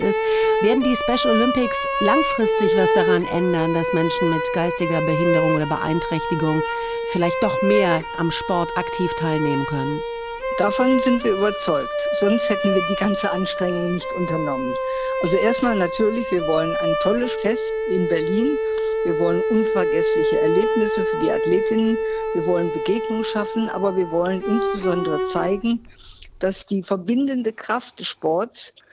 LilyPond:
\new Staff \with { instrumentName = "violin" } { \time 4/4 \tempo 4 = 75 a'4 d''4 cis''4 a'4 | b'2 c''4 ais'4~ | ais'4 c''4 ais'2~ | ais'4 c''4 d''2~ |
d''4. c''2~ c''8~ | c''8 d''4 a'2~ a'8~ | a'1~ | a'2~ a'8 g'8 fis'4 | }